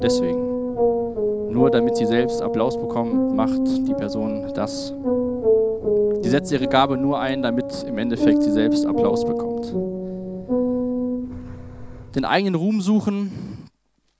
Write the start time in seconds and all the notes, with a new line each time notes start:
0.00 B3
0.76 A#3
1.15 G#3
1.57 A#3
3.11 C4
3.87 C#4
5.04 B3
5.42 A3
5.83 G#3
6.21 F#3
6.60 C#4
8.19 D4
8.94 A#3
9.72 F#3
10.48 B3